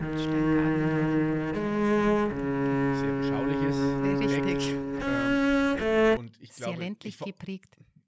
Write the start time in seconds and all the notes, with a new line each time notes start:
0.00 D#3
1.53 G#3
2.31 C#3
5.00 C#4
5.80 A3